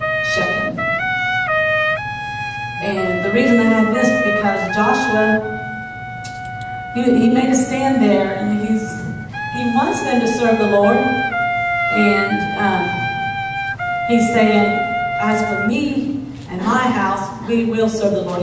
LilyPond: \new Staff \with { instrumentName = "trumpet" } { \time 4/4 \tempo 4 = 122 dis''4. e''8 fis''4 dis''4 | gis''2 e''2 | dis''4 e''8 gis''4. fis''4~ | fis''1~ |
fis''2. gis''4~ | gis''2 g''4 f''4~ | f''4 g''2. | f''1 | }